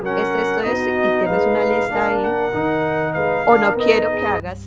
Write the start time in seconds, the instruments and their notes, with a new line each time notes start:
0.00 tuba F#3, trombone C#4, horn A#4, trumpet F#5
0.62 tuba B3, trombone D#4, horn F#4, trumpet D#5
1.25 tuba G#3, horn B4, trumpet F5
1.88 tuba A#3, trombone D4, horn A#4
2.22 trumpet F#5
2.53 tuba D#3, trombone D#4
3.13 tuba G#3, horn B4, trumpet F5
3.44 tuba A#3, trombone D4, horn A#4
3.75 tuba B3, trombone D#4, trumpet D#5
4.10 horn G#4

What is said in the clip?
esto, esto, esto, y tienes una lista ahí. O no quiero que hagas